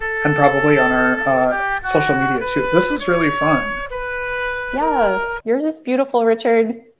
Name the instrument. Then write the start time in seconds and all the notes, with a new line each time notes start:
oboe
0.00 A4
1.50 G4
1.82 F#4
2.40 B4
2.99 C#5
3.90 B4
4.80 A#4